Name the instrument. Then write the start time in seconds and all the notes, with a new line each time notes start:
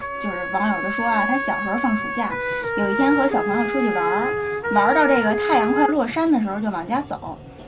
trumpet
0.00 C#5
2.30 B4
2.63 A#4
3.30 G#4
4.63 A#4
5.30 G#4